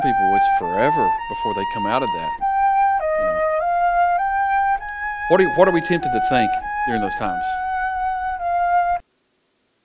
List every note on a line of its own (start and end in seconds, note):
0.00 0.60 G5
0.61 1.18 A5
1.18 2.38 A#5
2.40 3.00 G5
3.00 3.60 D#5
3.60 4.18 F5
4.18 4.78 G5
4.79 5.99 G#5
5.99 6.59 F#5
6.61 6.90 G#5
6.90 7.05 F#5
7.05 7.20 G#5
7.20 8.38 F#5
8.38 8.98 F5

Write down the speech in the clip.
people, it's forever before they come out of that, you know. What are, what are we tempted to think during those times?